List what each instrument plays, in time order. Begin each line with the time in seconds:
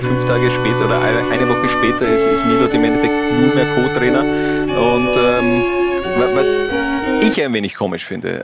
0.00 tuba B2, viola D4, violin F#4, oboe B4
1.33 tuba B3, oboe D5
2.00 tuba A3, viola C#4, violin A4, oboe E5
2.68 viola D4, tuba D4, oboe F#5
3.34 tuba D3
4.02 tuba D4, viola F#4
4.67 tuba C#4, violin D5, oboe G#5
5.04 tuba B3
5.35 tuba C#4, viola F4, violin C#5
6.01 tuba F#3, viola F#4, oboe F#5
6.35 tuba G#3
6.69 tuba A#3, viola C#4, violin A#4
7.02 tuba C4, viola D#4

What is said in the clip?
Fünf Tage später oder eine, Woche später ist, ist Milot im Endeffekt nur mehr Co-Trainer. Und ähm, wa- was ich ein wenig komisch finde.